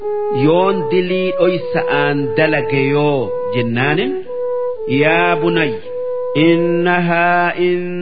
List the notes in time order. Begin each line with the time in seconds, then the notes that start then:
0.00 G#4
0.52 A4
1.07 C#5
1.59 B4
2.12 A4
3.17 B4
3.71 F#4
4.25 B4
4.75 A4
5.82 B4